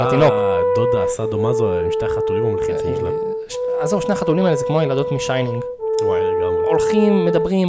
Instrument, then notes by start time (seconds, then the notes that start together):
horn
0.00 B4
1.19 A4
3.49 B4
5.79 A4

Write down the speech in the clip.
התינוק. כי דודה סאדו-מזו עם שתי החתולים המלחיצים שלה. ש- עזוב, שני החתולים האלה זה כמו הילדות משיינינג. וואי, לגמרי. הולכים, מדברים,